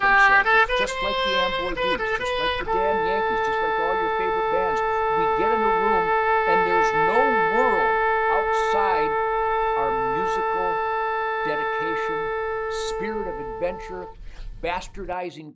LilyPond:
\new Staff \with { instrumentName = "oboe" } { \time 4/4 \tempo 4 = 136 g'4 a'8 b'8 c''2 | b'8 a'8 b'4 a'2~ | a'1~ | a'1~ |
a'1~ | a'1~ | a'1~ | a'1 | }